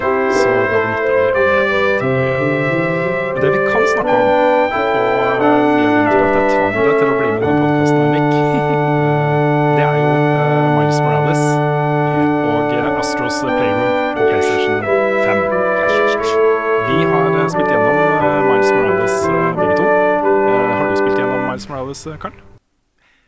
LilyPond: <<
  \new Staff \with { instrumentName = "trumpet" } { \time 4/4 \tempo 4 = 89 c''2 d''4 e''4~ | e''4 d''4 g''2 | fis''4 e''2 fis''4~ | fis''1~ |
fis''1 | g''4 fis''4 e''4 d''4 | cis''2 d''4 b'4~ | b'8 c''8 d''4 b'2 | }
  \new Staff \with { instrumentName = "horn" } { \time 4/4 g'4 a'8 c''4 b'8 c''4~ | c''2 b'4 a'4~ | a'4 b'4 a'2~ | a'1~ |
a'1 | b'4 fis'4 b'2 | a'4 g'4 a'4 g'4~ | g'4 a'4 g'2 | }
  \new Staff \with { instrumentName = "trombone" } { \time 4/4 e'2 g'2~ | g'2 d'4 e'4 | d'2 cis'4 d'4~ | d'1~ |
d'1~ | d'2 e'2~ | e'2 d'2 | e'4 d'2. | }
  \new Staff \with { instrumentName = "tuba" } { \time 4/4 c'8 b8 a4 g4 c8 d8 | e8 fis8 g8 a8 b4 cis'4 | d'4 g4 a4 d4~ | d1~ |
d2 d'4 cis'4 | b4 a4 g4 fis8 gis8 | a4 e4 fis4 g4 | fis8 e8 fis4 g2 | }
>>